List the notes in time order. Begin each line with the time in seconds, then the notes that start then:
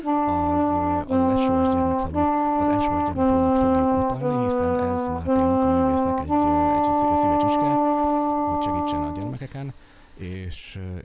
0.00 D4
1.04 C4
2.10 D4
3.13 C4
4.17 B3
5.22 C4
6.24 D4